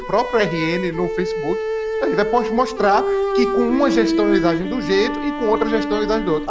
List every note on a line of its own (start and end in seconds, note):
0.00 0.92 B4
0.93 2.76 A4
2.76 3.68 G4
3.68 4.61 E4
4.63 6.47 D4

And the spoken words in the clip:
próprio RN no Facebook. Então a gente vai mostrar que com uma gestão eles agem do jeito e com outra gestão eles agem do outro.